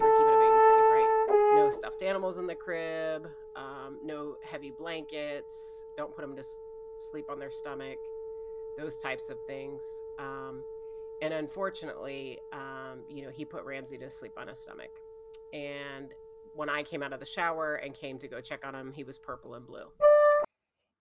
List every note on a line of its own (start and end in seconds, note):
0.00 1.29 A4
1.29 1.72 G#4
1.75 20.00 A4
20.00 20.43 D5